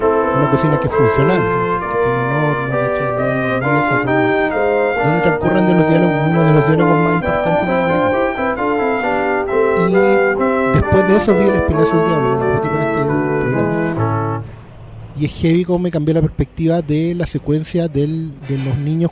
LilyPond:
<<
  \new Staff \with { instrumentName = "trumpet" } { \time 4/4 \tempo 4 = 133 a'2 c''2 | d''2. dis''4 | f''4 g''4 f''2 | g''2. f''4 |
g''2. f''4~ | f''4 e''4 f''4 e''4 | d''4 e''8 d''8 cis''4. d''8 | e''4 b'2 a'4 | }
  \new Staff \with { instrumentName = "horn" } { \time 4/4 e'2 a'2 | ais'2 d''4. c''8 | ais'8 gis'8 g'4 c''4 ais'4~ | ais'2 a'2 |
d''4 c''4. b'8 a'4 | g'1~ | g'8 f'8 e'2 fis'4 | e'4 fis'4 e'2 | }
  \new Staff \with { instrumentName = "trombone" } { \time 4/4 c'2 e'4 f'4~ | f'2 g'2 | f'4 dis'2 d'4 | dis'2 e'4 f'4 |
e'8 d'8 e'8 f'8 g'8 e'8 f'8 e'8 | d'4 c'4 b4 c'4 | d'4 b4 a2~ | a2 gis4 cis'4 | }
  \new Staff \with { instrumentName = "tuba" } { \time 4/4 a8 b8 c'8 b8 a8 g8 f4 | ais2 b4 c'4 | d'4 dis'4 gis4 ais4 | dis4 d'4 cis'4 d'4 |
b8. e'16 c'8 d'8 e'8 c'8 d'8 c'8 | b4 a4 g4 c'4 | g4 gis4 a4 fis4 | cis4 d4 e4 a,4 | }
>>